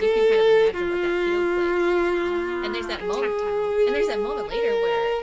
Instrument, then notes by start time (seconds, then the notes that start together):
violin
0.00 A4
0.73 F4
2.99 G#4
4.49 A#4